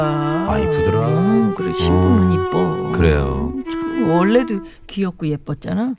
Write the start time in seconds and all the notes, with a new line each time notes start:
0.00 E4
0.49 A4
1.05 G4
1.58 F#4
3.64 E4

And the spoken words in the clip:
여러분. 아, 이쁘더라. 음, 그래 신부는 어, 이뻐. 그래요. 음, 참 원래도 귀엽고 예뻤잖아.